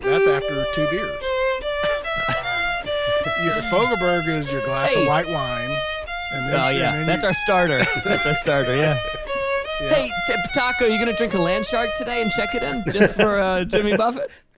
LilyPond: \new Staff \with { instrumentName = "violin" } { \time 4/4 \tempo 4 = 149 g'4 d''2 c''4 | d''4 e''4 f''4 d''4 | e''4 f''2 cis''4~ | cis''4 dis''2 f''4~ |
f''2 gis''4 fis''4 | f''4 dis''2 cis''4 | dis''4 f''4 fis''4 f''8 dis''8 | cis''4 dis''4 f''2 | }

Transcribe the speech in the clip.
That's after two beers. your Fogelberg is your glass Hey. of white wine, and then Oh and yeah, then that's you- our starter. That's our starter. Yeah. yeah. Hey, T- Taco, you gonna drink a land shark today and check it in just for uh, Jimmy Buffett?